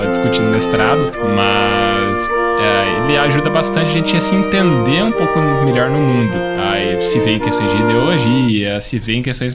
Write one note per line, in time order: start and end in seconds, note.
0.00 1.14 F3
0.00 1.13 C4
0.00 1.13 A4
0.00 0.57 F5
0.57 1.12 D#5
1.12 2.28 A#2
1.12 2.26 A#3
1.12 2.28 F4
1.12 3.95 D5
2.28 2.83 A#3
2.28 3.98 F4
2.28 6.78 A#4
2.83 3.40 A3
3.42 4.54 G3
3.97 4.53 D#4
3.97 5.09 D#5
4.53 5.10 F3
4.53 5.10 F4
5.09 6.25 D#3
5.09 6.24 G4
5.09 5.66 D5
5.69 7.38 C5
6.25 7.37 F3
6.25 7.10 F4
6.78 7.34 A4
7.10 7.38 D#4
7.37 8.51 A#2
7.37 8.51 D4
7.37 8.51 F4
7.37 8.52 A#4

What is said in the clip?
a discutir no mestrado, mas é, ele ajuda bastante a gente a se entender um pouco melhor no mundo. Aí se vê em questões de ideologia, se vê em questões